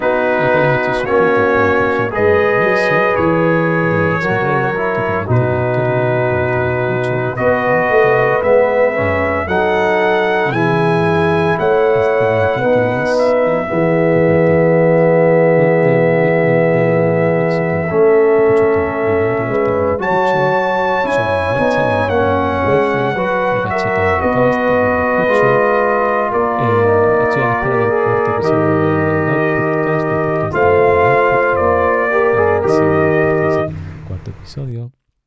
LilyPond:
<<
  \new Staff \with { instrumentName = "trumpet" } { \time 4/4 \tempo 4 = 57 b'4 cis''4 dis''4 cis''4~ | cis''4 b'2 dis''4 | e''4 fis''4 gis''4 fis''4~ | fis''8 e''2.~ e''8~ |
e''2. a''4 | gis''4 fis''4. e''8 dis''4~ | dis''4 d''2 dis''4~ | dis''4 f''4 d''4 dis''4 | }
  \new Staff \with { instrumentName = "horn" } { \time 4/4 fis'2 b'2 | ais'4 fis'2 b'4~ | b'4 a'4 gis'4 cis''4 | b'4 gis'2.~ |
gis'4 a'4. b'8 cis''4~ | cis''2 b'8 ais'8 b'4~ | b'4 ais'2.~ | ais'4 c''4. ais'4. | }
  \new Staff \with { instrumentName = "trombone" } { \time 4/4 dis'4 cis'4 gis'2 | fis'8 e'8 dis'2 fis'4 | b8 cis'8 dis'4 e'2 | dis'4 b2.~ |
b4 cis'2 fis'4 | e'8 dis'8 cis'4 fis'2 | f'4. dis'8 f'16 g'16 gis'8 g'4~ | g'4 f'4. g'16 gis'16 g'4 | }
  \new Staff \with { instrumentName = "tuba" } { \time 4/4 b4 ais4 gis8 fis8 e4 | fis4 b,2 b8 a8 | gis4 fis4 e4 a4 | b4 e2.~ |
e4 a4. gis8 fis4 | cis'8 b8 ais8 gis8 fis4 b4 | gis4 ais2 dis4~ | dis4 a4 ais4 dis4 | }
>>